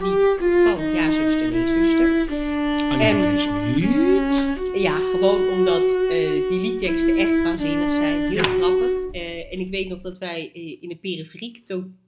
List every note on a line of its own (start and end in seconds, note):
0.00 0.38 G4
0.40 0.76 F4
0.76 1.52 D#4
1.52 2.28 E4
2.29 3.80 D4
3.81 4.56 C#4
4.56 6.84 F#4
6.85 7.58 E4
7.58 8.34 D4
8.34 9.10 F#4